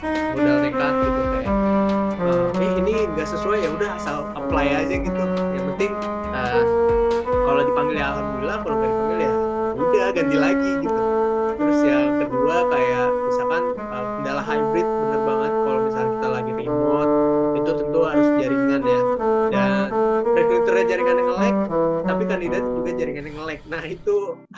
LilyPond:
\new Staff \with { instrumentName = "bassoon" } { \time 4/4 \tempo 4 = 83 dis'8 d'8 c'4 g4 f8 fis8 | gis2 cis4 fis4 | gis4 ais4 b4 gis4 | a4. b8 cis'4 a4 |
d'4 b2 gis4 | a2. d4~ | d4 d'8 cis'8 b8 a8 g8 a8 | ais4 b8 g8 e8 fis8 b,4 | }